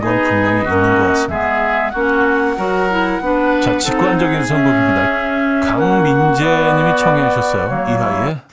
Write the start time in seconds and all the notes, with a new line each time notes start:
0.00 B3 D#4 G#4 D#5
0.64 A#3 C#4 F#4
1.28 G#3 B3 G#4 E5
1.89 A#3 C#4 F#4 F#5
2.56 F#3 F#4 A#4
2.89 E4
3.20 B3 D4 B4
3.84 C4 D#4 A4
4.16 G#4
4.48 C#4 E5
5.74 A#3 F#4 F#5
6.38 B3 D5
7.66 F#3 A#3 C#5
7.99 E4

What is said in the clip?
건 분명히 있는 것 같습니다. 자, 직관적인 선곡입니다. 강민재 님이 청해 주셨어요. 이하이의